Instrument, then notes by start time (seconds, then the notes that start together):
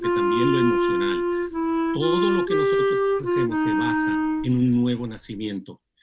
clarinet
0.00 F4
1.50 E4
1.98 F4
2.47 G4
3.23 F4
3.47 D#4